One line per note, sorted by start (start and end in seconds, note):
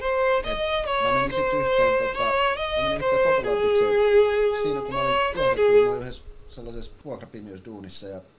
0.00 0.43 C5
0.44 0.86 D#5
0.86 1.29 C#5
1.31 2.14 C5
2.14 2.56 C#5
2.56 2.99 D#5
3.00 3.43 C5
3.43 4.90 G#4
4.90 5.33 C#5
5.36 5.56 C5
5.56 5.99 G#4